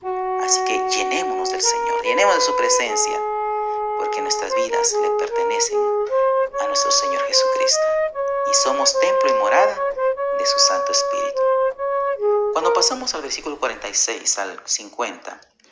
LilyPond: \new Staff \with { instrumentName = "saxophone" } { \time 4/4 \tempo 4 = 148 fis'1 | ais'4 b'2 gis'4~ | gis'2. c''8 ais'8 | gis'4 ais'4 gis'4 c''4 |
cis''2 c''4 dis''4 | cis''2 c''2 | cis''8 c''8 cis''2. | c''4 cis''4 gis'4 ais'4 | }